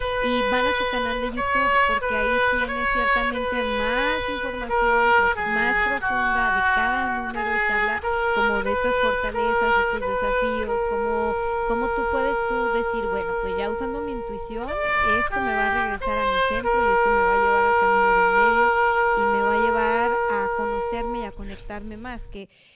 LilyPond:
\new Staff \with { instrumentName = "oboe" } { \time 4/4 \tempo 4 = 90 b'2 cis''4 b'4 | cis''4 b'2 ais'4 | gis'4 fis'2 gis'4 | ais'4 b'4 ais'4 b'4 |
ais'1~ | ais'2 d''4 g'4 | c''4 ais'2.~ | ais'1 | }